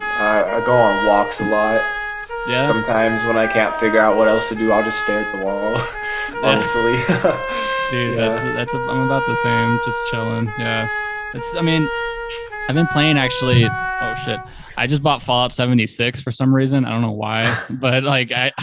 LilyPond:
\new Staff \with { instrumentName = "oboe" } { \time 4/4 \tempo 4 = 132 gis'4 ais'2 gis'4~ | gis'4 ais'4. gis'4 g'8 | dis'4 ais'4 gis'2 | ais'4 gis'4 ais'2 |
c''2 a'4 ais'4~ | ais'2. gis'4~ | gis'4 ais'2~ ais'8 gis'8 | fis'4 b'4 fis'2 | }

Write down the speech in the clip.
Uh, I go on walks a lot. Yeah. Sometimes when I can't figure out what else to do, I'll just stare at the wall. honestly. Dude, yeah. that's that's a, I'm about the same. Just chilling. Yeah. It's. I mean, I've been playing actually oh shit i just bought fallout 76 for some reason i don't know why but like I,